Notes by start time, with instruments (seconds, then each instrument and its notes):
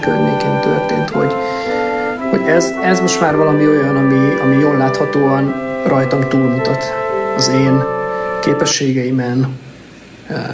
0.00 tuba G3, trombone D4, horn B4, trumpet G5
1.08 tuba A3, trombone C4, horn A4, trumpet F5
1.65 tuba B3, trombone D4
2.15 tuba C4, trombone E4, horn G4, trumpet E5
2.75 trombone F#4, horn A4
3.27 tuba G3, trombone G4, horn B4, trumpet D5
5.44 tuba C4, horn C5, trumpet E5
6.01 tuba B3
6.56 tuba A3, trombone A4
7.08 tuba G3
7.64 tuba F#3, trumpet D5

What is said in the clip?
környékén történt, hogy, hogy ez, ez most már valami olyan, ami, ami jól láthatóan rajtam túlmutat az én képességeimen,